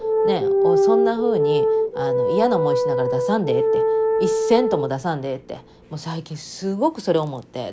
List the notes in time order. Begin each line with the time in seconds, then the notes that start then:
0.00 A4
0.37 G4
1.14 A4
1.93 B4
3.42 A4